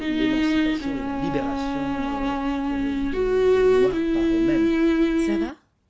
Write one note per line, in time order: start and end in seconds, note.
0.00 0.78 D#4
0.81 3.13 C#4
3.13 3.91 F#4
3.92 5.48 E4